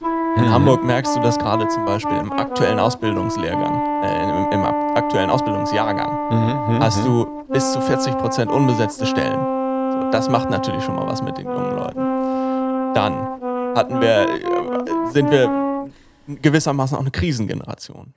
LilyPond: \new Staff \with { instrumentName = "saxophone" } { \time 4/4 \tempo 4 = 121 e'2 d'4 e'4 | d'8 cis'8 b4 e'4 d'4~ | d'1~ | d'2. c'4~ |
c'4 d'4 c'2~ | c'2. b4 | c'2. b4 | c'8 e'8 f'8 b8 e'8 d'8 cis'4 | }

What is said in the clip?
In mhm. Hamburg merkst du das gerade zum Beispiel im aktuellen Ausbildungslehrgang, äh, im, im, aktuellen Ausbildungsjahrgang, mhm, hast mhm. du bis zu 40 Prozent unbesetzte Stellen. So, das macht natürlich schon mal was mit den jungen Leuten. Dann hatten wir, äh, sind wir gewissermaßen auch eine Krisengeneration.